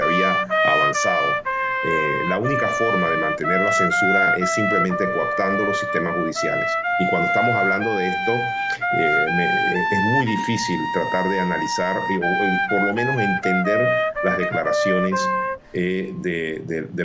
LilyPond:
\new Staff \with { instrumentName = "trumpet" } { \time 4/4 \tempo 4 = 123 d''4 dis''4 d''4 c''4~ | c''4 d''2 e''4 | f''4 e''4 d''2~ | d''4 e''4 f''2 |
g''2 f''4 g''4 | a''4 ais''2.~ | ais''4 g''4 f''8 gis''8 g''8 f''8 | dis''4 d''8 dis''16 f''16 d''4 c''4 | }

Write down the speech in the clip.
había avanzado. Eh, la única forma de mantener la censura es simplemente cooptando los sistemas judiciales. Y cuando estamos hablando de esto, eh, eh, es muy difícil tratar de analizar o por lo menos entender las declaraciones eh, de,